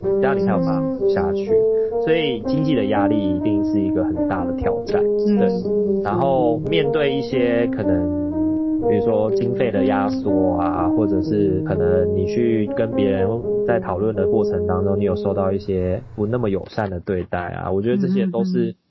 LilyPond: \new Staff \with { instrumentName = "tuba" } { \time 4/4 \tempo 4 = 123 g4 c'4 g4 a4 | ais4 c'4 d'4 dis'4~ | dis'8 d'8 c'8 ais8 gis4 ais8 gis8 | g8 f8 dis8 gis8 ais4 c'4 |
d'4 dis'4 ais4 g4 | c'4 d'4 dis'4 dis4 | gis2 cis'8 c'8 ais8 gis8 | fis4 gis2. | }